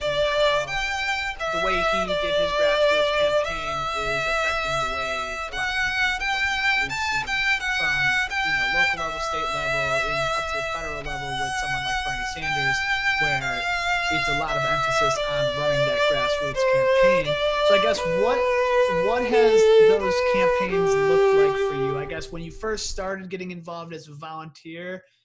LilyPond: \new Staff \with { instrumentName = "violin" } { \time 4/4 \tempo 4 = 87 d''4 g''4 e''4 d''4~ | d''4 e''2. | fis''4 g''4 a''8 g''8 fis''4 | g''4 e''2. |
fis''2 g''4. f''8~ | f''4 e''4 d''2 | c''4 d''4 b'2 | a'4 b'4 g'2 | }